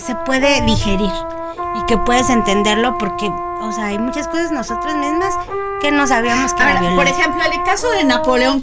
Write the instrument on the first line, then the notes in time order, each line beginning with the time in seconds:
trombone
0.00 E4
0.40 D4
0.79 E4
1.57 F4
3.90 E4
4.67 F4
5.50 G4
6.22 F4
7.81 D#4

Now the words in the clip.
se puede digerir y que puedes entenderlo porque o sea hay muchas cosas nosotras mismas que no sabíamos que Ahora, era por ejemplo, en el caso de Napoleón,